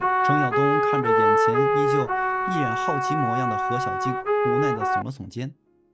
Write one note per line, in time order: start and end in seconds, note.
0.00 0.51 F#4
0.51 1.03 G#4
1.04 1.53 A4
1.53 2.05 G#4
2.07 4.25 F#4
4.25 4.77 G#4
4.80 5.02 F#4